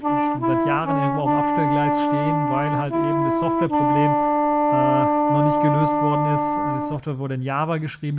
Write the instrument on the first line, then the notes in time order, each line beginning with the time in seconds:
saxophone
0.00 D4
0.38 E4
0.81 C#4
1.21 D4
2.86 E4
3.67 D4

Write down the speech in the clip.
schon seit Jahren irgendwo auf dem Abstellgleis stehen, weil halt eben das Softwareproblem äh, noch nicht gelöst worden ist. Die Software wurde in Java geschrieben.